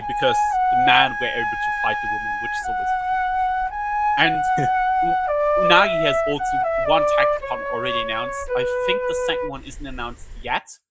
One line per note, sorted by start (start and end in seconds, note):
0.00 0.51 G#5
0.51 1.03 F#5
1.03 2.62 G#5
2.62 3.68 F#5
3.70 4.22 G#5
4.22 5.27 F#5
5.27 5.80 D5
5.80 6.34 E5
6.37 6.63 F#5
6.63 6.85 E5
6.85 7.38 D5
7.40 8.46 C#5
8.47 9.54 B4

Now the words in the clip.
Because the man were able to fight the woman, which is always funny. And yeah. Unagi has also one tag team partner already announced. I think the second one isn't announced yet.